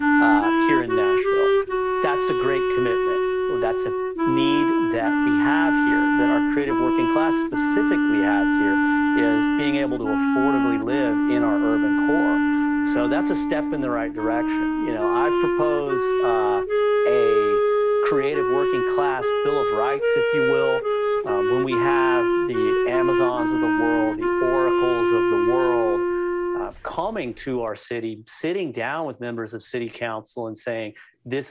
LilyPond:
\new Staff \with { instrumentName = "clarinet" } { \time 4/4 \tempo 4 = 72 d'8 e'8 fis'8 g'8 fis'2~ | fis'4 e'4 d'2 | e'4 d'2. | cis'4 d'2.~ |
d'4 dis'4 f'4 fis'4 | gis'2 fis'4 gis'4 | ais'4 gis'8 fis'8 f'4 fis'8 f'8 | dis'4 f'2. | }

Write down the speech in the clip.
uh, here in Nashville. That's a great commitment. That's a need that we have here, that our creative working class specifically has here, is being able to affordably live in our urban core. So that's a step in the right direction. You know, I propose uh, a creative working class bill of rights, if you will, um, when we have the Amazons of the world, the oracles of the world uh, coming to our city, sitting down with members of city council and saying, This